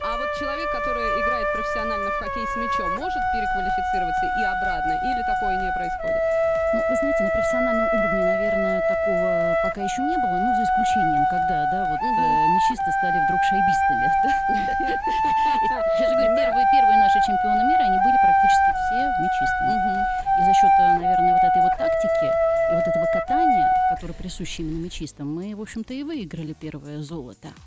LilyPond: \new Staff \with { instrumentName = "flute" } { \time 4/4 \tempo 4 = 80 d''2. cis''4 | fis''1 | e''1~ | e''4 fis''2. |
a''4 g''2. | a''4 e''4 g''4 fis''4 | g''4 fis''2 g''4 | fis''4 e''2 fis''4 | }